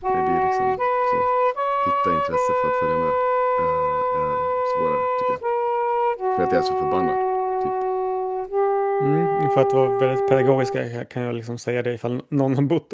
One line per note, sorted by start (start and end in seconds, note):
0.02 0.77 F#4
0.77 1.53 B4
1.54 2.30 C#5
2.30 5.38 B4
5.40 6.16 A#4
6.16 8.47 F#4
8.48 10.77 G4